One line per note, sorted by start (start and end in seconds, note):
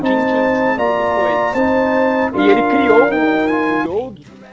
0.00 0.77 C4
0.00 0.77 D#4
0.00 0.77 C5
0.00 0.78 A5
0.77 1.54 A#3
0.77 1.54 F4
0.77 1.52 D5
0.77 1.54 A#5
1.52 2.31 C4
1.52 2.32 D#4
1.52 2.29 C5
1.52 2.31 A5
2.31 3.10 D4
2.31 3.09 F4
2.31 3.85 A#4
2.31 3.11 F5
3.09 3.48 D#4
3.09 3.86 D#4
3.09 3.47 G5
3.47 3.86 F4
3.47 3.85 G#5